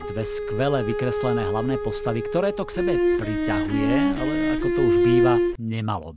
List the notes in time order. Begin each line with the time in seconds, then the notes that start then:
0.00 G#4
2.75 F4
3.23 D#4
3.69 C#4
4.16 D#4
4.60 F4